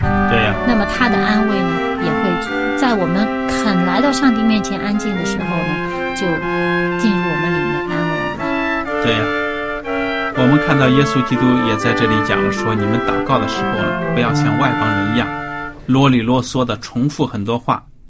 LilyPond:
<<
  \new Staff \with { instrumentName = "oboe" } { \time 4/4 \tempo 4 = 122 g'4 d''2 e''4 | f''2 e''2~ | e''2 f''4 gis''4 | g''4 gis''4 a''2 |
ais''4 a''4 f''2 | g''4 f''4 e''4 d''4~ | d''2 e''4 c''4~ | c''4 f''2. | }
  \new Staff \with { instrumentName = "trumpet" } { \time 4/4 d'2 g'2 | a'4 g'2.~ | g'2 gis'8 ais'8 c''4~ | c''1 |
d''4 e''4 d''2 | e''4 d''4 cis''4 a'4 | g'8 a'8 b'8 a'8 g'4 e'4 | f'8 g'8 a'2. | }
  \new Staff \with { instrumentName = "clarinet" } { \time 4/4 b4 a4 b4 c'4~ | c'4 d'4 c'2~ | c'2. f'4~ | f'8 e'8 f'2.~ |
f'4 e'4 a'2 | ais'4 a'2 f'8 e'8 | d'4 g'8 f'8 e'8 d'8 c'8 b8 | a4 d'2. | }
  \new Staff \with { instrumentName = "double bass" } { \time 4/4 g4 fis4 g4 c'8 ais8 | a4 b4 c'2~ | c'2 gis8 g8 f4 | c'4 f2 f'4 |
d'4 cis'4 d'2 | cis'4 d'4 a4 d'8 c'8 | b8 a8 g4 c'8 b8 a8 g8 | f8 e8 d4 d'2 | }
>>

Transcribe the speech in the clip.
对呀，那么他的安慰呢，也会在我们肯来到上帝面前安静的时候呢，就进入我们里面安慰我们。对呀，我们看到耶稣基督也在这里讲了，说你们祷告的时候呢，不要像外邦人一样啰里啰嗦的重复很多话，